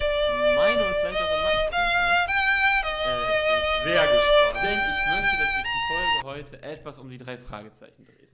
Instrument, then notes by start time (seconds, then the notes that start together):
violin
0.00 D5
1.11 D#5
1.72 F5
2.27 G5
2.83 D#5
3.95 D5
4.54 G5
5.64 A#5